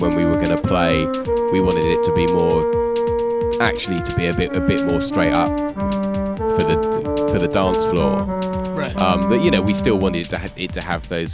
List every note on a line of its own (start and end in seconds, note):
0.00 0.63 D4
0.63 1.25 C4
1.25 3.80 A#3
3.82 4.45 F4
4.45 5.09 C#4
5.09 5.72 D4
5.74 6.37 G3
6.37 7.01 A3
7.01 7.62 D3
7.62 7.94 A3
7.97 8.25 G3
8.25 8.89 F#3
8.93 10.21 G3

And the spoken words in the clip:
when we were going to play, we wanted it to be more, actually, to be a bit a bit more straight up for the for the dance floor. Right. Um, but you know, we still wanted it to, ha- it to have those